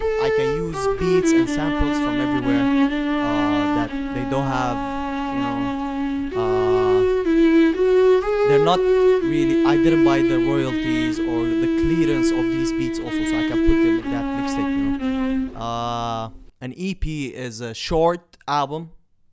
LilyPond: \new Staff \with { instrumentName = "viola" } { \time 4/4 \tempo 4 = 124 a'4. g'8 fis'8 e'8 d'4~ | d'4 cis'4 d'2 | cis'1~ | cis'4 fis'2 e'4 |
fis'4 gis'4 fis'4 e'4~ | e'2 dis'4 e'4~ | e'2. dis'4 | e'4 cis'2 c'4 | }